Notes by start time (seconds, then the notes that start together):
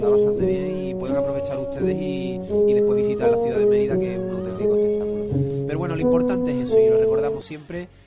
0.00 G#3
0.39 F#3
1.08 C#4
1.80 F#3
2.49 G#3
3.21 A#3
3.53 G#3
3.90 F#3
4.58 G#3
5.31 C#3
6.01 B3
6.69 A3